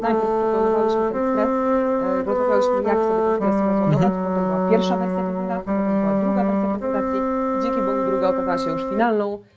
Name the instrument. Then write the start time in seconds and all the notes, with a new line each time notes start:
bassoon
0.00 A3
1.12 C4
2.25 B3
2.83 A3
3.39 G3
3.94 F#3
5.66 G3
6.79 C4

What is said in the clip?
najpierw przekonywałyśmy ten stres, e, rozmawiałyśmy jak sobie ten stres rozładować, Mhm. potem była pierwsza wersja prezentacji, potem była druga wersja prezentacji i dzięki Bogu druga okazała się już finalną.